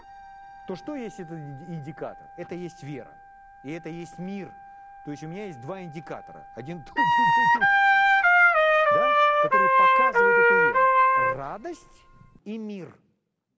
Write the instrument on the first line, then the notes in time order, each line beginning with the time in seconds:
trumpet
0.00 G5
6.96 A#5
7.60 G5
8.23 F5
8.54 D#5
8.85 D5
9.51 C5
10.14 A#4
10.73 C5